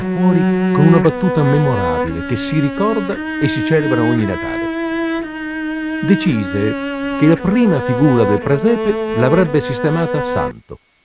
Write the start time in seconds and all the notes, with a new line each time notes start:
0.00 F#3
1.06 B3
2.08 C#4
3.14 D#4
4.21 E4
5.22 D#4
6.32 C#4
7.38 B3
8.41 A3
9.45 B3